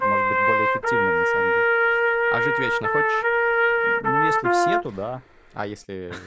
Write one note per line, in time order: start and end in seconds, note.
0.00 0.81 C5
0.83 2.83 A#4
2.83 3.23 A4
3.23 4.03 A#4
4.04 4.44 A4
4.44 4.84 F4